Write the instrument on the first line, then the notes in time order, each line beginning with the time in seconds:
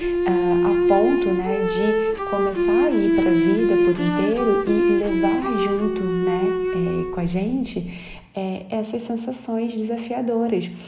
viola
0.00 F4
1.44 A4
2.17 G4
2.55 F4
2.90 E4
3.58 F4
3.97 D4
4.37 G4
4.66 F4
5.07 E4
5.42 G4
5.80 F#4